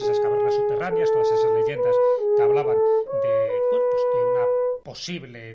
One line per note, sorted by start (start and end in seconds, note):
0.00 0.86 G#4
0.89 1.74 A4
1.74 2.18 B4
2.18 2.62 G#4
2.62 3.05 A4
3.06 3.48 C#5
3.48 4.79 B4